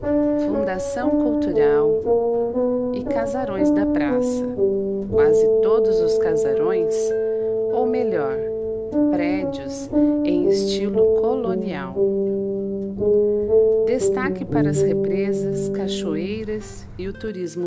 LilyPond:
\new Staff \with { instrumentName = "tuba" } { \time 4/4 \tempo 4 = 118 d'4 cis'4 d'4 a4 | ais4 b4 cis'4 d'4 | b4 g4 a2~ | a1~ |
a4. d'4 cis'4 d'8~ | d'8 g4 a4 fis4 g8~ | g4. gis4 a4 g8 | fis8 d8 g2. | }